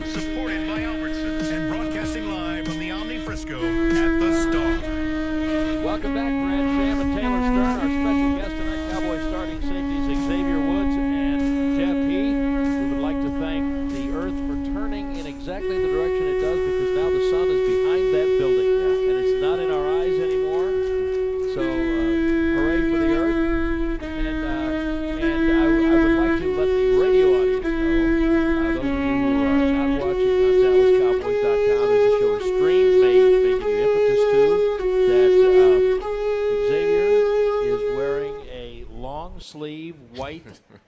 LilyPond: \new Staff \with { instrumentName = "viola" } { \time 4/4 \tempo 4 = 50 dis'2. e'4 | dis'4 cis'4 b8 cis'8 dis'4 | cis'1~ | cis'4 fis'2.~ |
fis'2 e'2 | dis'4 e'4 fis'4 e'4 | cis'4 fis'4 gis'4 fis'4 | gis'4 fis'4 gis'2 | }